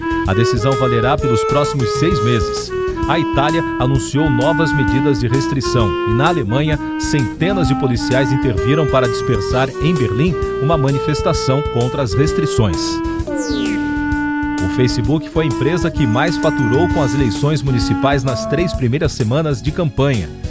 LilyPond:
\new Staff \with { instrumentName = "clarinet" } { \time 4/4 \tempo 4 = 102 e'8 fis'8 gis'4 a'4 gis'4~ | gis'8 fis'8 e'2 d'4~ | d'4 e'8 f'4. dis'16 d'16 dis'8~ | dis'8 c'4 d'4 g'4.~ |
g'8 fis'4 g'4 a'4.~ | a'8 g'4 e'4 d'4.~ | d'2 e'4 d'4~ | d'2 cis'4 a4 | }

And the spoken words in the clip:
A decisão valerá pelos próximos seis meses. A Itália anunciou novas medidas de restrição e na Alemanha, centenas de policiais interviram para dispersar em Berlim uma manifestação contra as restrições. O Facebook foi a empresa que mais faturou com as eleições municipais nas três primeiras semanas de campanha.